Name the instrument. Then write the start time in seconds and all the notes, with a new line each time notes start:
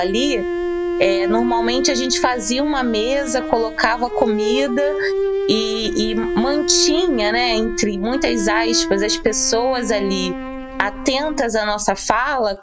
viola
0.00 F4
2.31 D#4
4.06 G#4
4.66 G4
5.82 F4
8.10 E4
9.24 C4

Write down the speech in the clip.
ali, é, normalmente a gente fazia uma mesa, colocava comida e, e mantinha, né, entre muitas aspas, as pessoas ali atentas à nossa fala